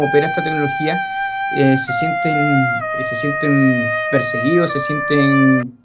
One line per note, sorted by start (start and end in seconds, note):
0.00 1.87 G5
1.87 2.80 F5
2.80 4.68 D#5
4.68 5.62 D5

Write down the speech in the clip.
opera esta tecnología, eh, se, sienten, se sienten perseguidos, se sienten